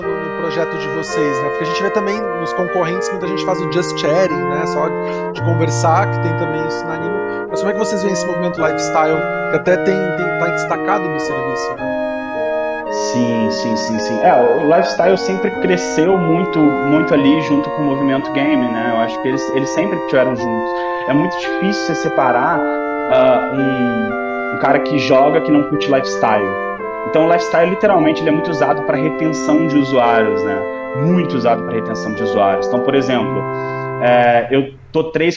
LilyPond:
<<
  \new Staff \with { instrumentName = "trumpet" } { \time 4/4 \tempo 4 = 56 dis''2 d''4 c''4~ | c''4 ais'2 dis''4 | f''4 fis''8 f''8 dis''4 gis''4 | ais''4 gis''4 fis''4 f''4 |
ais''2. a''4 | g''4 f''4 g''8 f''8 e''4 | d''4 c''4 d''4 e''4~ | e''4 d''2 c''4 | }
  \new Staff \with { instrumentName = "horn" } { \time 4/4 ais'4 c''4. ais'4. | a'4 f'2 ais'8 c''8 | d''4 dis''4 ais'4 dis''4 | cis''4 c''4 ais'4 gis'4 |
cis''4 dis''8 cis''8 c''2~ | c''4 d''2 c''4 | b'4 a'4 g'2 | a'2 g'2 | }
  \new Staff \with { instrumentName = "trombone" } { \time 4/4 g'4 f'4. g'16 gis'16 g'4 | f'8 dis'8 d'2 dis'4 | gis'4 ais'8 gis'8 fis'8 f'8 dis'4~ | dis'2 cis'8 dis'8 f'4~ |
f'4 fis'4 g'4 f'4 | g'4 a'4 g'2~ | g'8 f'8 e'4 d'4 c'4~ | c'2 b4 e'4 | }
  \new Staff \with { instrumentName = "tuba" } { \time 4/4 g4 a4 ais4 dis4 | f4 ais,4 ais8 gis8 g8 f8 | dis8 f8 dis4 dis'8 cis'8 c'8 ais8 | gis8 g8 gis4 ais8 c'8 cis'8 c'8 |
ais4 dis'4 e'4 f'4 | e'4 d'8 c'8 b4 c'4 | g4 a4 b4 c'4 | a4 f4 g4 c4 | }
>>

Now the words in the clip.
no, no, projeto de vocês, né? Porque a gente vê também nos concorrentes muita gente faz o just chatting, né? Só de, de conversar, que tem também isso na Animo. Mas como é que vocês veem esse movimento lifestyle que até tem, tem tá destacado no serviço, né? Sim, sim, sim, sim. É, o lifestyle sempre cresceu muito, muito ali junto com o movimento game, né? Eu acho que eles, eles sempre estiveram juntos. É muito difícil você separar uh, um, um cara que joga que não curte lifestyle. Então, o lifestyle, literalmente, ele é muito usado para retenção de usuários, né? Muito usado para retenção de usuários. Então, por exemplo, é, eu tô três,